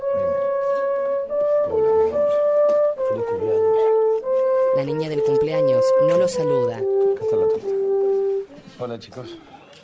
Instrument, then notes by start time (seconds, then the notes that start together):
horn
0.00 C#5
1.29 D5
1.70 A4
2.11 D5
2.97 C5
3.17 A#4
3.38 A4
4.22 C5
4.86 A#4
5.12 A4
5.50 C5
6.32 B4
6.76 G4
7.19 A4
7.62 G4